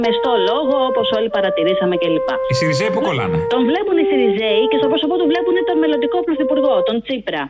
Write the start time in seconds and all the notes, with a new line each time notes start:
0.01 A#4
0.61 C5
1.30 D5
1.92 C5
3.16 A#4
3.80 G4
4.38 A4
5.04 A#4
6.33 C5